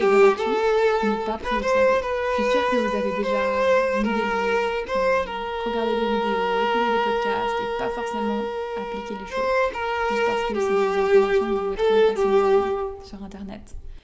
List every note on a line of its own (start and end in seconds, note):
0.00 0.37 G4
0.37 1.38 A4
1.43 1.62 B4
1.62 2.02 C5
2.02 3.22 B4
3.22 4.03 C5
4.03 4.84 A#4
4.87 5.26 C5
5.26 9.30 A#4
9.30 9.71 C5
9.73 10.53 A#4
10.53 11.75 G4
11.77 12.15 A4
12.15 12.96 G4